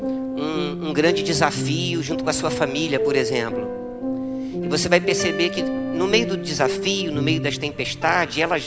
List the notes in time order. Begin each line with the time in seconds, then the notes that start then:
0.00 C4
0.53 F3
1.04 G3
1.54 C3
2.09 C4
2.45 B3
2.95 A3
3.49 B3
4.01 C4
4.52 F3
5.02 G3
5.56 C4
6.09 F3
6.59 G3
7.13 C3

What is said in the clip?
um, um grande desafio junto com a sua família, por exemplo? E você vai perceber que no meio do desafio, no meio das tempestades, elas